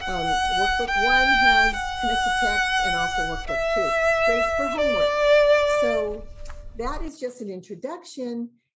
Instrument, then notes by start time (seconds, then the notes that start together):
violin
0.00 F#5
0.87 G5
1.73 F#5
3.47 E5
4.77 D5